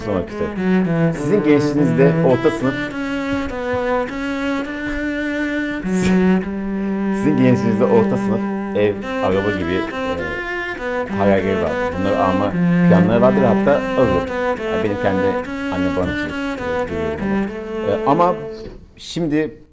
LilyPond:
\new Staff \with { instrumentName = "cello" } { \time 4/4 \tempo 4 = 103 a8 gis8 fis8 e8 d4 e4 | e'8 d'8 cis'4 b4 cis'4 | d'2 fis4 g4~ | g2.~ g8 c'8 |
d'8 e'8 c'8 f'4 b8 g8 a8 | b8 c'4 f4 g4 c'8~ | c'8 b8 a8 b4 cis'4 d'8 | cis'8 b8 a8 g8 a2 | }